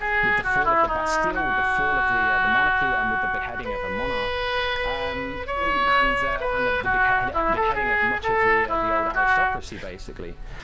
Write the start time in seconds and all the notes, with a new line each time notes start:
0.00 G#4
0.44 F#4
0.64 E4
0.87 D#4
1.34 F#4
3.64 B4
5.46 C#5
6.40 B4
6.84 F#4
7.34 E4
7.55 A4
7.74 G#4
8.23 A4
8.68 E4
9.14 F#4